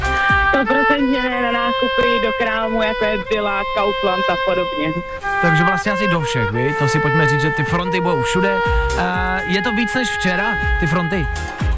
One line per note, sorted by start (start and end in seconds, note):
0.00 0.65 G4
0.65 0.97 A4
0.97 1.30 B4
1.30 2.61 C5
2.61 3.25 B4
3.25 5.21 C5
5.21 5.85 G4
5.85 6.17 C5
6.19 6.51 A#4
6.53 7.83 A4
7.83 9.12 A#4
9.12 11.73 G#4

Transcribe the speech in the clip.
Stoprocentně ne na nákupy do krámu, jako je Dila, Kaufland a podobně. Takže vlastně asi do všech, vy? To si pojďme říct, že ty fronty budou všude. A je to víc než včera, ty fronty?